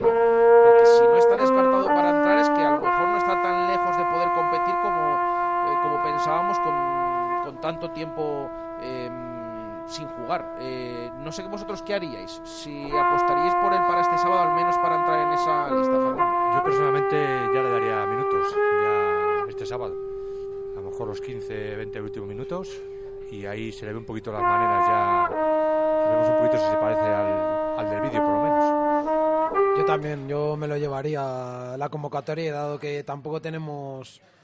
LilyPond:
\new Staff \with { instrumentName = "trombone" } { \time 4/4 \tempo 4 = 64 ais4. c'8 d'4 f'4~ | f'1 | e'1~ | e'4.~ e'16 f'2~ f'16~ |
f'8. c'8 f'8 g'2 gis'16~ | gis'8. g'2.~ g'16~ | g'2 f'4 dis'4~ | dis'2 d'4 dis'8 g'8 | }